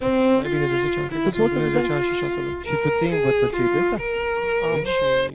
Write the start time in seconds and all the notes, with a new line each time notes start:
0.00 C4
0.44 F4
1.10 E4
1.33 F4
2.64 A#4
3.10 G#4
3.52 F4
3.98 A#4
4.84 C5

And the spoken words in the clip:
Mai bine de 10 ani, cred Tu că să poți să împlinesc dai- 10 ani și 6 luni. Și tu ți învăță cei de ăștia? Am Eu? și